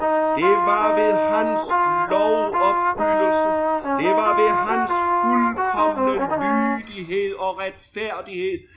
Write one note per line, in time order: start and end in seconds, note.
0.00 0.41 D#4
0.41 0.80 F4
0.80 1.66 D#4
1.69 2.09 F4
2.09 2.51 D#4
2.52 2.95 F4
2.98 3.83 D#4
3.83 4.03 C#4
4.03 4.24 D#4
4.24 4.67 F4
4.68 4.89 F#4
4.89 5.53 F4
5.57 5.77 F#4
5.77 5.95 D#4
5.95 6.16 C4
6.18 6.28 C#4
6.30 6.37 D#4
6.37 6.80 C#4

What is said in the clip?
Det var ved hans lovopfyldelse. Det var ved hans fuldkommende lydighed og retfærdighed.